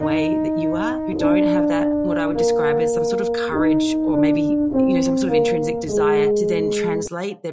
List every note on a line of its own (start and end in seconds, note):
0.00 1.16 D#4
1.19 2.34 D4
2.34 3.52 A#3
3.55 4.11 D#4
4.11 4.70 D4
4.72 5.28 C4
5.28 5.87 A#3
5.87 7.05 G#3